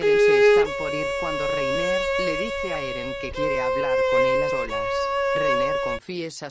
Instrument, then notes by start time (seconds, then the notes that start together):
violin
0.01 G#4
0.65 C#5
3.34 C5
4.69 C#5